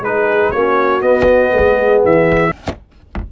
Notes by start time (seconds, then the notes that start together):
0.00 G#3 D#4 G#4 B4
0.51 A#3 C#4 F#4 C#5
1.01 B3 D#5
1.52 G#3 G#4
2.04 E3 E5